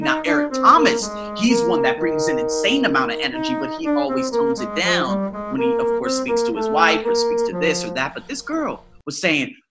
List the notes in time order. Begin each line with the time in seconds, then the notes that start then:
0.00 D#4
0.25 D4
0.49 C4
0.75 A#3
1.00 G#3
1.47 A#3
1.96 D#3
3.31 D#4
3.83 D4
4.07 C4
4.31 A#3
4.56 G#3
4.83 F3
5.06 G3
5.32 G#3
5.56 A#3
6.02 C4
6.27 A#3
6.54 A3
7.02 A#3
7.50 F3